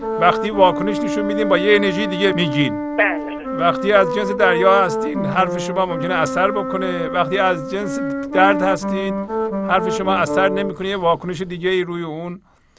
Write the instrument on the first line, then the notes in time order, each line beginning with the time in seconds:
bassoon
0.00 A3
0.50 D4
3.42 C4
3.91 B3
4.37 A#3
4.84 A3
5.13 G3
5.35 F3
5.86 C4
7.79 C#4
8.30 D4
8.80 G3
9.27 A3
9.49 G3
9.74 A3
10.02 G2
10.24 D3